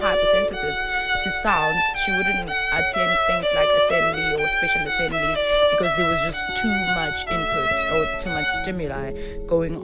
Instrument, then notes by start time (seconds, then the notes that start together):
violin
0.00 D5
0.53 F#5
1.46 A5
1.94 G5
2.47 F#5
2.93 E5
3.42 D5
3.90 E5
4.13 F#5
4.37 G5
4.85 F#5
5.11 E5
5.35 D5
5.82 E5
6.32 F#5
7.26 E5
8.25 F#5